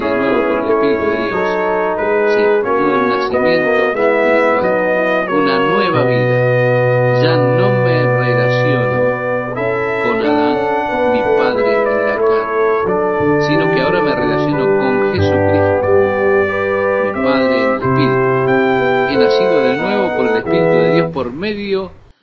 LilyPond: <<
  \new Staff \with { instrumentName = "trumpet" } { \time 4/4 \tempo 4 = 91 gis'4 cis''2 b'4 | cis''4 dis''4 e''4 dis''4 | cis''4 dis''2 d''4~ | d''2~ d''8 e''4 fis''8~ |
fis''4. e''8 d''8 cis''4 d''8~ | d''2 b'4 g'4 | d''2 e''4 c''4 | g''4 fis''2 e''4 | }
  \new Staff \with { instrumentName = "horn" } { \time 4/4 e'2 a'4 gis'4 | fis'2 e'4 dis'8 e'8 | fis'1~ | fis'2~ fis'8 a'4.~ |
a'8 b'2 a'4.~ | a'8 g'8 a'8 fis'8 g'4 d'4 | g'4 b'4 c''4 g'4~ | g'4 c''4 b'8 a'8 gis'4 | }
  \new Staff \with { instrumentName = "trombone" } { \time 4/4 cis'2 dis'2 | cis'4 b8 ais8 b2 | ais4 b2.~ | b2~ b8 e'4 d'8~ |
d'4. e'2 d'8~ | d'2. b4~ | b4 g'2 e'4~ | e'2 dis'4 b4 | }
  \new Staff \with { instrumentName = "tuba" } { \time 4/4 cis'8 b8 a8 gis8 fis4 gis4 | ais4 b4 gis4 fis4~ | fis4 b,2.~ | b,4. b4 cis'4 d'8 |
cis'8 b8 a8 gis4 a4 fis8 | d8 e8 fis8 d8 g4 g,4 | g2 c'4 c4 | c'8 b8 a4 b4 e4 | }
>>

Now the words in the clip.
de nuevo por el Espíritu de Dios. Sí, tuve un nacimiento espiritual, una nueva vida. Ya no me relaciono con Adán, mi padre en la carne sino que ahora me relaciono con Jesucristo, mi Padre en el Espíritu. He nacido de nuevo por el Espíritu de Dios por medio